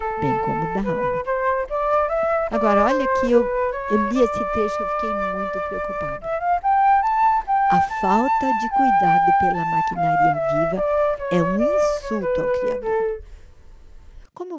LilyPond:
\new Staff \with { instrumentName = "flute" } { \time 4/4 \tempo 4 = 145 a'2 b'4 c''4 | d''4 e''4 d''4 c''4 | b'4 cis''4 d''2~ | d''2. e''8 f''8 |
g''4 a''4 g''4 a''4~ | a''4 g''2 a''4 | f''4 e''4 d''4 cis''4 | d''4 cis''8 b'4. a'4 | }